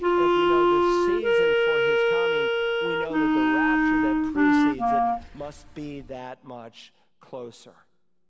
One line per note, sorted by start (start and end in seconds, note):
0.00 1.22 F4
1.22 3.08 A#4
3.09 4.32 D#4
4.32 4.74 D4
4.77 5.18 A#3